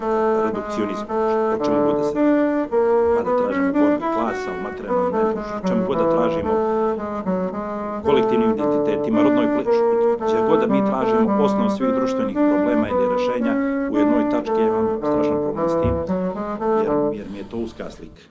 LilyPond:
\new Staff \with { instrumentName = "bassoon" } { \time 4/4 \tempo 4 = 112 a4 gis4 a4 d4 | d'4 ais4 b8 cis'8 d'8 e'8 | fis'4 b8 a8 gis8 fis8 e4 | a4 gis8 fis8 gis4 a4 |
d4 d'4 ais4 a4 | g8 a8 g4 c'4 d'4 | b4 cis'4 d'4 a4 | d4 e4 fis8 gis8 a8 d8 | }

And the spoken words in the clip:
eh, redukcionizma, o čemu god da se radi. Pa da tražimo u borbi klasa, u materijalnom elementu, u čemu god da tražimo, kolektivnim identitetima, rodnoj, gdje god da mi tražimo osnov svih društvenih problema ili rešenja, u jednoj tački ja imam strašan problem s tim, jer, jer mi je to uska slika.